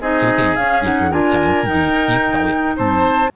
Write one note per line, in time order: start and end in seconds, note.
0.00 0.55 C4
0.00 0.57 D#4
0.00 1.10 G#4
0.00 0.55 D#5
0.55 0.83 C#4
0.55 1.11 C#4
0.55 0.83 F5
0.83 1.10 D#4
0.83 1.11 F#5
1.10 1.66 D4
1.10 1.66 F4
1.10 2.75 A#4
1.10 1.65 G#5
1.65 3.30 D#4
1.65 2.77 D#4
1.65 2.75 G5
2.76 3.30 C4
2.76 3.30 C5
2.76 3.30 A5